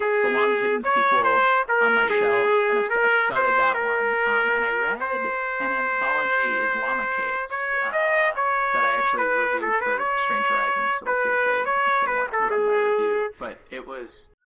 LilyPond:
\new Staff \with { instrumentName = "trumpet" } { \time 4/4 \tempo 4 = 144 gis'2 cis''4 c''4 | ais'4 gis'2 ais'4 | c''4 ais'2. | c''1~ |
c''2 cis''4 dis''4 | cis''2 b'4 a'8 b'8 | cis''2~ cis''8 b'4. | cis''4 b'8 a'8 gis'2 | }